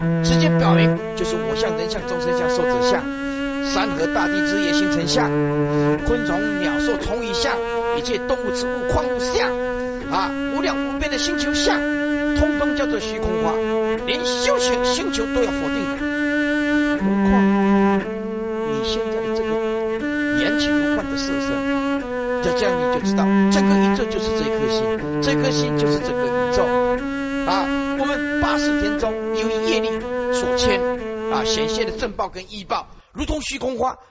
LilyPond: \new Staff \with { instrumentName = "cello" } { \time 4/4 \tempo 4 = 60 e4 a4 b4 cis'4 | d'4 d4 d'4 ais4 | b2 cis'4 d'4~ | d'4 a4 b4 cis'4 |
d'4 g4 a2 | d'4 cis'4 b4 g4 | a4 d4 b4 cis'4 | d'4 a4 b4 a4 | }